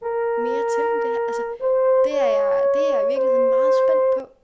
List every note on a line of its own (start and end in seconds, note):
0.01 1.59 A#4
1.60 2.10 C5
2.10 3.15 C#5
3.15 4.20 C5